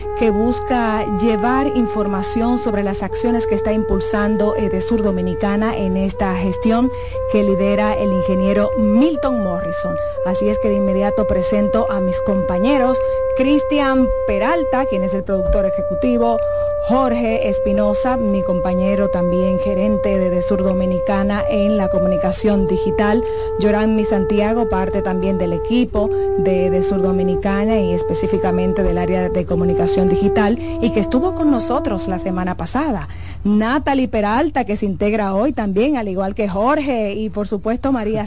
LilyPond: \new Staff \with { instrumentName = "horn" } { \time 4/4 \tempo 4 = 59 gis'2. a'4~ | a'2 b'4 c''4~ | c''4 d''4 c''2~ | c''2. d''4~ |
d''4 c''2.~ | c''4 d''4 a'2~ | a'4. g'4. a'4~ | a'4 g'4 e'2 | }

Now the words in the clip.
que busca llevar información sobre las acciones que está impulsando Edesur Dominicana en esta gestión que lidera el ingeniero Milton Morrison. Así es que de inmediato presento a mis compañeros, Cristian Peralta, quien es el productor ejecutivo, Jorge Espinosa, mi compañero también gerente de Desur Dominicana en la comunicación digital, Mi Santiago, parte también del equipo de Desur Dominicana y específicamente del área de comunicación digital y que estuvo con nosotros la semana pasada. Natalie Peralta, que se integra hoy también, al igual que Jorge y por supuesto María